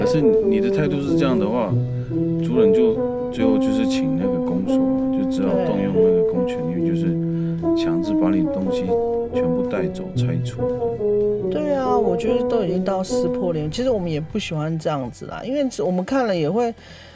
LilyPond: \new Staff \with { instrumentName = "tuba" } { \time 4/4 \tempo 4 = 142 b8 a8 g4 fis8 e8 fis4 | b,4 e4 a4 b4 | c'2 b4 c'4~ | c'4 b4 a4 b4 |
e2 e'4 dis'4 | cis'8 b8 ais4 b4 fis4 | b,4 b8 ais8 gis4 fis4 | gis8 ais8 b4 fis4 b4 | }